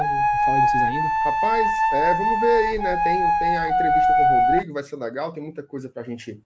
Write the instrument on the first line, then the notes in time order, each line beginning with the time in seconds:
flute
0.00 G#5
0.89 A5
2.78 G#5
3.68 F#5